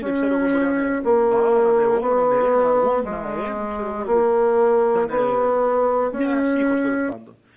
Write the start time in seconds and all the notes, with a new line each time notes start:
0.00 C#4
1.04 A#3
2.01 B3
3.04 G#3
4.06 A#3
5.09 B3
6.11 C#4